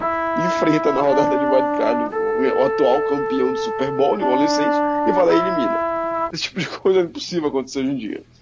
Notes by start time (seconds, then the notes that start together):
0.00 E4
1.06 D4
2.11 A4
4.20 D4
5.28 E4